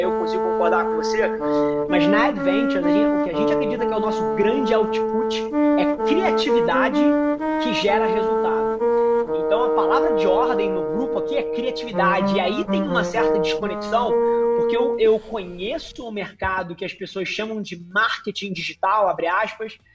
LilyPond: \new Staff \with { instrumentName = "bassoon" } { \time 4/4 \tempo 4 = 128 a2. d4 | d'4 cis'4 d'4 d4 | a2.~ a8. d'16~ | d'8. a4 ais8 c'8 d'4 dis'16~ |
dis'8. a2 ais4 dis16~ | dis1~ | dis4. f8 g8 gis8 g8 f8 | dis4 gis4 ais2 | }